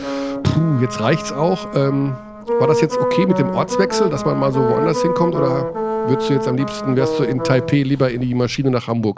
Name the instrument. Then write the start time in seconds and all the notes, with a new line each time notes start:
bassoon
0.00 C#3
0.43 G#3
2.46 A#3
2.88 B3
3.27 F#3
3.67 B3
3.88 A3
4.13 G#3
4.52 A3
4.91 B3
5.31 E3
5.73 A3
6.57 G#3
6.96 D#3
7.36 E3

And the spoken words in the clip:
puh, jetzt reicht's auch. Ähm, war das jetzt okay mit dem Ortswechsel, dass man mal so woanders hinkommt oder würdest du jetzt am liebsten, wärst du in Taipei lieber in die Maschine nach Hamburg